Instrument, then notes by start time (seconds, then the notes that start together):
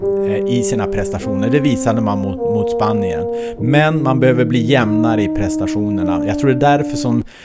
tuba
0.00 G3
1.21 C4
2.37 A#3
3.58 D#3
4.81 D#4
6.00 D4